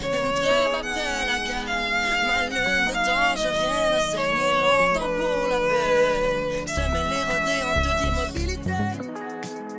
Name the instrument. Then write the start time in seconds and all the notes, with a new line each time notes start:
violin
0.02 C#5
0.82 F#5
1.66 F5
2.50 F#5
2.94 F5
3.35 D#5
4.16 C#5
4.98 B4
6.67 E5